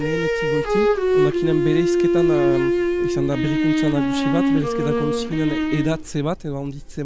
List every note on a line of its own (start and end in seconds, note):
0.00 0.64 A#4
0.64 0.97 G#4
0.97 1.31 F#4
1.31 3.31 F4
3.32 3.95 D#4
3.95 4.61 C#4
4.62 5.29 A#3
5.31 5.98 D#4